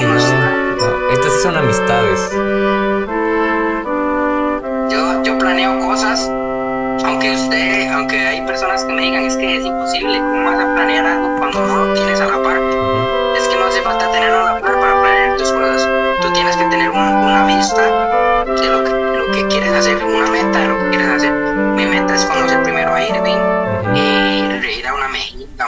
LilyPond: <<
  \new Staff \with { instrumentName = "flute" } { \time 4/4 \tempo 4 = 78 d''1 | c''4 d''4 e''2~ | e''1~ | e''8 f''8 g''2 d''4 |
e''2 f''4 g''4 | e''4 a''4 g''4 f''4 | e''4 d''4 c''2 | b'4 c''8 e''8 d''8. c''16 b'4 | }
  \new Staff \with { instrumentName = "oboe" } { \time 4/4 a'4 b'4 c''4 b'4 | a'4 g'2.~ | g'1~ | g'2. b'4 |
c''2. d''4 | c''2 b'4 c''8 d''8 | e''8 c''4 b'8 a'2~ | a'8 g'4. a'4 g'4 | }
  \new Staff \with { instrumentName = "clarinet" } { \time 4/4 fis'4. g'8 a'4 g'4 | e'4 d'4 c'2~ | c'1~ | c'4 d'2 g'4~ |
g'2 a'4 g'4~ | g'4 f'8 e'8 d'4 a'4 | g'4. f'8 e'4 d'4~ | d'4 c'8 b8 a4 d'4 | }
  \new Staff \with { instrumentName = "bassoon" } { \time 4/4 d'8 cis'8 b4 fis4 g4 | a4 b4 c'2 | c2. c'4~ | c'4 b2 g4 |
c'4 b4 a4 b4 | c'4 f4 g4 a8 b8 | c'4 g4 a8 g8 fis8 d8 | g8 fis8 e4 fis4 g4 | }
>>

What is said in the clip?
no, estas sí son amistades. Yo, yo planeo cosas aunque usted, aunque hay personas que me digan, es que es imposible, ¿cómo vas a planear algo cuando no lo tienes a la par? Es que no hace falta tenerlo a la par para planear tus cosas. Tú tienes que tener una vista de lo que, lo que quieres hacer, una meta de lo que quieres hacer. Mi meta es conocer primero a Irving, eh, ir, a una mejilla,